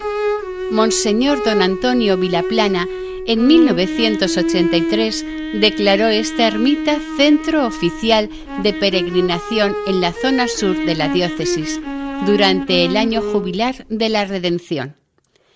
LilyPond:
\new Staff \with { instrumentName = "viola" } { \time 4/4 \tempo 4 = 142 gis'4 fis'2 gis'4 | fis'1 | b4 dis'4 e'2 | dis'1~ |
dis'1 | cis'8 dis'8 f'8 fis'8 gis'2 | ais'4 dis'4 cis'8 dis'8 f'8 dis'8 | cis'2 c'4 gis4 | }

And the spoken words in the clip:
Monseñor don Antonio Vilaplana en 1983 declaró esta ermita centro oficial de peregrinación en la zona sur de la diócesis durante el año jubilar de la Redención.